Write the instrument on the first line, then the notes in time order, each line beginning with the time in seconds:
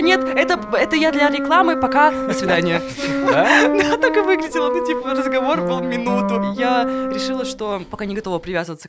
bassoon
0.00 C4
0.54 G#3
1.05 C#4
1.52 C4
2.96 C#4
3.46 D4
3.98 D#4
4.51 B3
5.03 C4
5.53 F3
6.05 G3
6.54 C4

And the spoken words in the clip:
нет, это, это я для рекламы, пока, до свидания. Да? Да, так и выглядело. Ну, типа, разговор был минуту. Я решила, что пока не готова привязываться